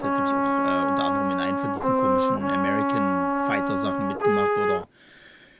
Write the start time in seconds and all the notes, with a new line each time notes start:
0.00 C#4
1.82 C4
2.39 C#4
4.21 G#4